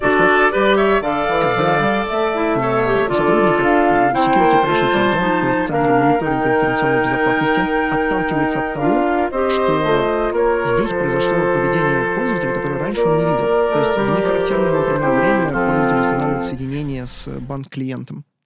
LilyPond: <<
  \new Staff \with { instrumentName = "flute" } { \time 4/4 \tempo 4 = 116 d''4. e''8 f''2 | e''2 d''4 f''4 | g''4 a''2 f''4 | g''1~ |
g''4 f''4 dis''2 | cis''4 c''2.~ | c''4 d''2. | c''2 a'2 | }
  \new Staff \with { instrumentName = "oboe" } { \time 4/4 a'4 b'8 cis''8 d''2~ | d''4 cis''4 a'2 | c''2. ais'4~ | ais'1~ |
ais'2 c''2 | ais'4 a'2.~ | a'4 ais'2.~ | ais'8 a'8 g'4 f'2 | }
  \new Staff \with { instrumentName = "clarinet" } { \time 4/4 fis'4 g'4 a'2~ | a'8 e'8 a'8 g'8 f'2 | e'4 f'4 dis'4 d'4 | dis'1~ |
dis'4 f'4 g'4 f'4~ | f'1~ | f'2. g'4~ | g'4 e'4 c'2 | }
  \new Staff \with { instrumentName = "bassoon" } { \time 4/4 d'4 g4 d8 e8 f8 g8 | a2 d4 d'4 | c'8 ais8 a8 g8 f4 ais4 | dis1 |
dis'4 d'4 c'4 a4 | ais4 f2.~ | f4 ais4. a8 g8 f8 | e4 c4 f2 | }
>>